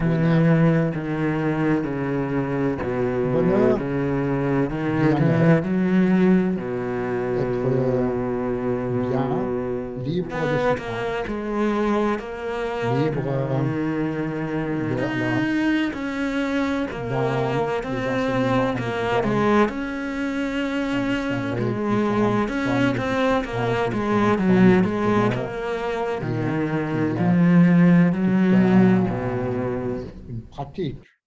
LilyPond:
\new Staff \with { instrumentName = "cello" } { \time 4/4 \tempo 4 = 64 e4 dis4 cis4 b,4 | cis4 dis8 e8 fis4 b,4~ | b,2. b8 ais8 | gis4 ais4 dis2 |
dis'4 cis'4 ais4 c'4 | ais8 gis8 cis'2 gis4 | cis'8 c'8 ais8 gis8 fis8 gis8 ais4 | dis4 f4 fis4 b,4 | }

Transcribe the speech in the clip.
bonheur? Bonheur, bien-être, être bien, libre de souffrance, libre de... Alors, dans les enseignements du Bouddha, on distinguerait différentes formes de souffrance, différentes formes de bonheur, et il y a toute une pratique,